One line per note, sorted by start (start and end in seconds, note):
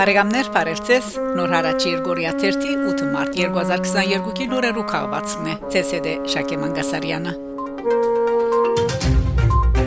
0.00 1.11 G#3
1.13 2.24 C4
2.24 3.34 C#4
3.34 4.45 F#3
4.46 5.58 G#3
5.60 7.82 C#3
7.83 8.90 A#3